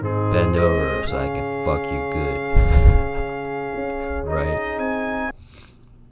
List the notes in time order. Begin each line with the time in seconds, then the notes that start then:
0.00 G#2 C4 D#4 G#4
0.54 G#3 G#4 D#5
1.06 C#3 C#4 F5
3.75 C#4
4.26 D#4 D#5
4.78 C4 G#5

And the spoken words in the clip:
bend over so I can fuck you good. right?